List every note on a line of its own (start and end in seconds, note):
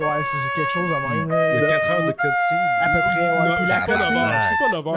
0.00 1.29 C#5
1.29 2.15 D#5
2.18 3.88 F5
3.88 4.31 F#5
4.31 4.74 A5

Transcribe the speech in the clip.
Ouais, c'est quelque chose de même. là. Il y Le- a 4 heures de cutscene. À peu près, ouais. Non, Puis c'est la pas 9 cutscene. heures. C'est pas 9 heures.